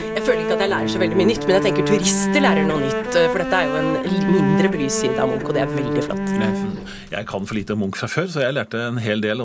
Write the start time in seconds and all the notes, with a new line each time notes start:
0.00 A3
0.68 A2
1.35 D3
2.02 G3
2.72 A3
3.04 B3
3.36 C4
4.06 G3
4.72 A3
5.41 D3
6.08 G3